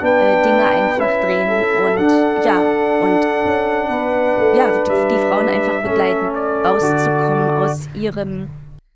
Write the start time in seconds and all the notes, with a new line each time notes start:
0.00 B3 D4 B4 G5
0.98 C#4 E4 E5
1.47 A4
1.96 D4 F#5
3.45 C#4
3.88 B3 B4
4.37 A3
4.87 G3 E5
5.83 A3 C#4 A4
6.34 D5
6.79 D3 F#4